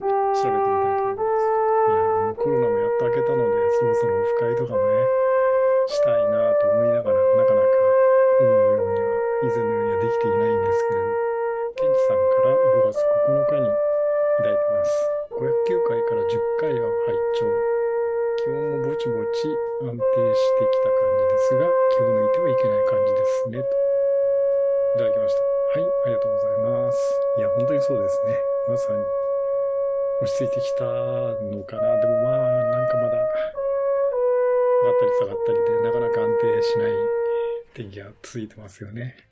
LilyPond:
\new Staff \with { instrumentName = "horn" } { \time 4/4 \tempo 4 = 51 g'4 a'4 ais'2 | c''4 d''4 c''4. ais'8~ | ais'2 c''4 d''4~ | d''4 ais'2.~ |
ais'4 c''2. | cis''1~ | cis''2. dis''4~ | dis''8 cis''8 b'4 ais'2 | }